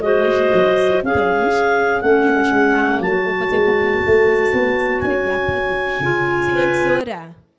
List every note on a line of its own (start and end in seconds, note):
0.00 0.50 G#3
0.00 1.02 F#4
0.00 1.03 C5
0.00 1.01 D#5
0.53 1.03 F#3
1.03 2.02 C#4
1.03 2.03 G#4
1.03 6.53 C#5
1.03 2.00 F5
2.00 2.51 A3
2.00 3.03 C#4
2.00 3.00 F#5
2.51 2.99 G#3
2.99 3.49 F#3
2.99 6.02 F#4
2.99 5.00 A5
3.50 4.00 G#3
4.05 4.53 A3
4.53 5.03 B3
5.00 5.99 C#4
5.00 7.00 G#5
5.99 6.99 C#3
5.99 7.01 F4
6.53 7.01 B4